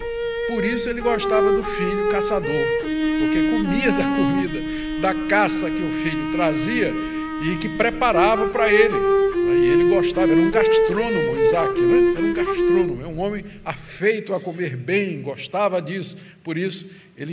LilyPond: \new Staff \with { instrumentName = "viola" } { \time 4/4 \tempo 4 = 148 ais'2~ ais'8 gis'8 g'4 | gis'2 ais'4 dis'4~ | dis'4 cis'2 dis'4~ | dis'1~ |
dis'1 | f'8 g'8 gis'4 g'4 f'4~ | f'4 e'4 a'4 ais'4 | a'8 g'8 f'4 e'8 f'16 g'16 f'4 | }